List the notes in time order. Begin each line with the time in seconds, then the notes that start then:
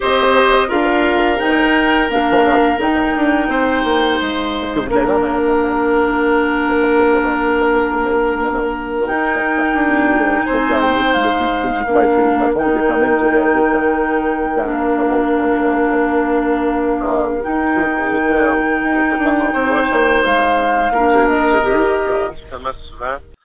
0.00 C4 G4 C5 D#5
0.67 D4 F4 A#4 F5
1.38 D#4 G5
2.09 A#3 D4 F5
2.77 D#4 G5
3.16 D4
3.48 C4 C5
3.84 A#3
4.19 G#3 F5
4.88 A#3 D4 A#4
9.05 D#4 G5
9.73 D4
10.44 C4 C5 G#5
10.80 G5
11.13 G#3 F5
11.83 A#3 D4 A#4
12.55 D#3 D#4 G5
14.62 A#3 D4 F5
17.42 D#4 G5
18.11 D#3
18.83 D#4
19.18 D4
19.53 C4 C5
19.91 A#3
20.24 G#3 F5
20.90 A#3 D4 A#4
21.28 D#5
21.61 D#3 G4